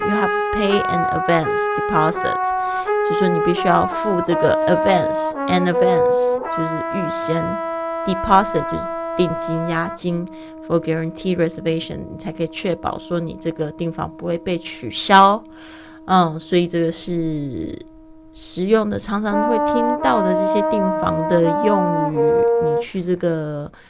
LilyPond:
\new Staff \with { instrumentName = "trombone" } { \time 4/4 \tempo 4 = 84 gis'4 fis'4 gis'4 fis'4 | gis'4 fis'8 e'8 dis'4. cis'8 | b4 e'2.~ | e'2 dis'2~ |
dis'1~ | dis'1~ | dis'2. d'4 | dis'2 d'4 ais4 | }